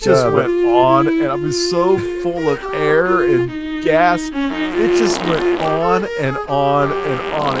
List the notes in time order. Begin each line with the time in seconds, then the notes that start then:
0.01 A4
0.23 G4
0.44 F4
0.87 E4
1.29 F4
2.36 A#4
2.62 G4
3.06 F4
3.47 D#4
4.32 C#4
4.51 D#4
4.72 F4
5.20 D#4
5.36 F4
5.63 G4
5.81 A4
6.05 A#4
6.26 G#4
6.48 G4